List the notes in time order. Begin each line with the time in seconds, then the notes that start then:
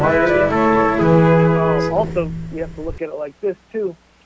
0.00 G#3 E4 B4 E5
0.27 D5
0.50 A3 A4 C#5
0.97 E3 G#4 B4